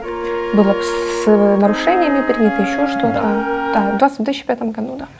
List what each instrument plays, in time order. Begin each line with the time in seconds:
0.00 bassoon A#3, clarinet F4, oboe A#4, flute C#5
1.60 bassoon C4, clarinet D#4, oboe G#4, flute D#5
2.41 bassoon C#4, clarinet C#4, flute F5
3.17 bassoon A#3, oboe A#4, flute G5